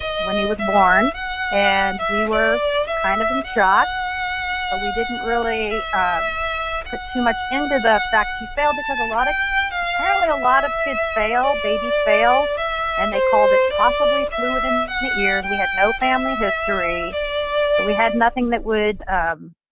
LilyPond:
\new Staff \with { instrumentName = "violin" } { \time 4/4 \tempo 4 = 105 dis''4 e''4 fis''4. e''8 | d''4 e''4 fis''2~ | fis''2 e''2 | fis''2. a''4 |
g''4 f''4 e''2 | d''2 e''4 c''4 | d''4 e''4 fis''4 g''4 | e''2 d''2 | }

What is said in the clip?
when he was born, and we were kind of in shock, but we didn't really um, put too much into the fact he failed because a lot of apparently a lot of kids fail, babies fail, and they called it possibly fluid in the ears. We had no family history, so we had nothing that would um,